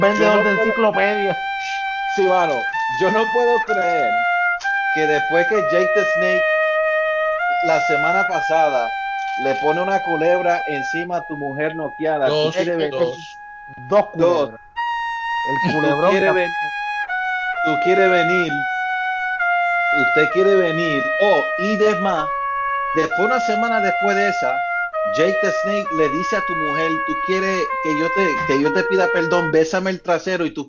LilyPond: \new Staff \with { instrumentName = "trumpet" } { \time 4/4 \tempo 4 = 65 c''4 g''2 a''4 | f''4 g''4 dis''2 | f''4 g''2. | gis''1 |
ais''4 gis''4. fis''8 f''4 | fis''4 f''4 dis''2 | cis''4 f''2 dis''4 | cis''2 c''4 ais'4 | }